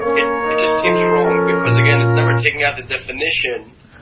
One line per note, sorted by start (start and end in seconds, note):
0.00 0.82 A#3
0.00 0.43 C#4
0.00 0.82 A#4
0.00 0.81 C#5
0.43 1.23 D#4
0.82 1.65 F3
0.82 1.64 A4
0.82 1.23 C5
1.23 2.44 C#4
1.23 2.45 A#4
1.65 2.46 A#2
1.65 2.46 F4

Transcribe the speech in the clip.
it, it just seems wrong because, again, it's never taking out the definition